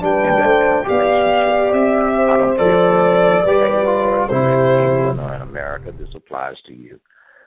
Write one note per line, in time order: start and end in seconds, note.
0.00 0.43 G3
0.00 0.84 D4
0.00 0.42 B4
0.00 0.88 G5
0.42 0.86 A3
0.42 0.85 C5
0.84 1.72 B3
0.84 2.55 G4
0.84 2.16 D5
0.84 1.72 F5
1.72 2.58 C4
1.72 2.57 E5
2.16 3.42 C5
2.57 3.44 F3
2.57 3.43 A4
2.57 4.28 D5
3.42 4.30 G3
3.42 3.86 G4
3.42 4.28 B4
3.86 4.28 F4
4.28 5.16 C3
4.28 5.17 E4
4.28 5.17 G4
4.28 5.14 C5